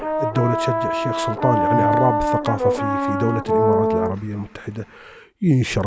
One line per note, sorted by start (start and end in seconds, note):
0.00 0.33 D#4
0.33 1.36 E4
1.39 2.43 D4
2.43 2.57 C#4
2.57 2.74 B3
2.76 3.44 C#4
3.44 4.13 A3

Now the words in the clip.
الدولة تشجع الشيخ سلطان يعني عراب الثقافة في في دولة الإمارات العربية المتحدة. ينشر